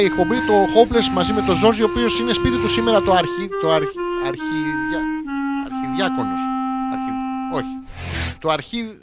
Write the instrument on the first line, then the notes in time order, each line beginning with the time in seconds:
clarinet
0.00 D#4
0.90 C4
1.78 F4
3.48 G4
3.94 F4
4.36 D#4
5.23 C#4
5.67 C4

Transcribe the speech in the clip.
η εκπομπή το Hopeless μαζί με τον Ζόρζι, ο οποίος είναι σπίτι του σήμερα το, αρχι, το αρχι, αρχιδια, αρχιδιάκονος. Αρχι, όχι. Το, αρχι,